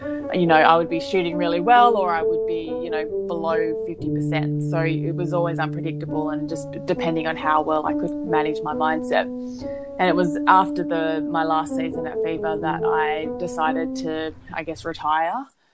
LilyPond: \new Staff \with { instrumentName = "tuba" } { \time 4/4 \tempo 4 = 136 d'8 cis'8 b4 cis'4 d'4 | gis4 a4 b8 a8 g4 | a4 d2.~ | d4.~ d16 d'4 cis'4 b16~ |
b8. cis'4 d'4 a4 b16~ | b4.~ b16 cis'4 d'4~ d'16~ | d'2~ d'8 c'8 b8 a8 | gis8 e8 a4 b4 c'4 | }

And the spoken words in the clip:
you know i would be shooting really well or i would be you know below 50% so it was always unpredictable and just depending on how well i could manage my mindset. And it was after the my last season at fever that i decided to i guess retire